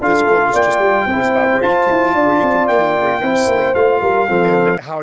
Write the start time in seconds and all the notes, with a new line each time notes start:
0.00 D4 F4 A4 F5
0.25 A3
0.52 A#3 D5 G5
0.78 G3
1.05 C4 E4 C5
1.61 F4 A5
1.89 E4
2.13 D4 D5
2.41 C4
2.67 A#3 G5
3.22 C4 E4 C5
3.46 A#3
3.74 A3 F4 F5
4.01 G3 A#4
4.28 F3 C4 A4